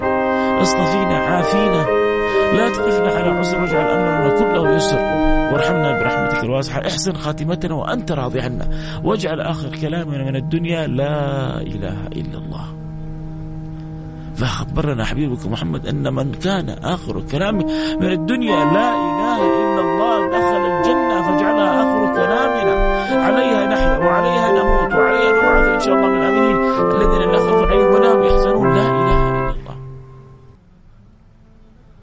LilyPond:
<<
  \new Staff \with { instrumentName = "trumpet" } { \time 4/4 \tempo 4 = 65 c''4. d''8 dis''4 f''4~ | f''4 g''4 f''4 g''4~ | g''1~ | g''1~ |
g''1 | ais''2 a''2 | g''2 a''4 f''4 | e''4 d''2 c''4 | }
  \new Staff \with { instrumentName = "horn" } { \time 4/4 g'2 c''2 | ais'1~ | ais'1~ | ais'1~ |
ais'1~ | ais'4 c''2 d''4~ | d''4 c''2 a'4 | g'4 a'4 g'2 | }
  \new Staff \with { instrumentName = "trombone" } { \time 4/4 dis'1 | d'4 dis'4. d'8 dis'4~ | dis'1~ | dis'1~ |
dis'1 | f'4 g'4 f'2~ | f'4 e'4 f'4 c'8 d'8 | e'8 c'4 b16 a16 b4 e'4 | }
  \new Staff \with { instrumentName = "tuba" } { \time 4/4 c'4. ais8 gis8 g8 gis8 f8 | ais8 gis8 g8 dis8 ais4 dis4~ | dis1~ | dis1~ |
dis2. dis'4 | d'4 e'4 f'8 e'8 d'8 c'8 | ais8 g8 c'4 f8 g8 a8 b8 | c'4 f4 g4 c4 | }
>>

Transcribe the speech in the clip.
اصطفينا عافينا. لا تقفنا على عسر واجعل أمرنا كله يسر. وارحمنا برحمتك الواسعة. احسن خاتمتنا وأنت راضي عنا. واجعل آخر كلامنا من الدنيا لا إله إلا الله. فخبرنا حبيبك محمد أن من كان آخر كلامه من الدنيا لا إله إلا الله دخل الجنة فجعلها آخر كلامنا. عليها نحيا وعليها نموت وعليها نبعث إن شاء الله من الآمنين الذين لا خوف عليهم ولا هم يحزنون. لا إله إلا الله.